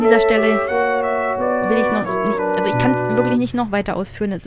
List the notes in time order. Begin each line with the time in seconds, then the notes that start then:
0.00 A3 A4 C#5 E5
0.35 G4
0.68 A#3 F#4 F#5
1.02 E5
1.37 B3 D5
1.70 B4
2.04 F#3 E4 A#4 C#5
2.37 D4 B4
2.72 B2 F#4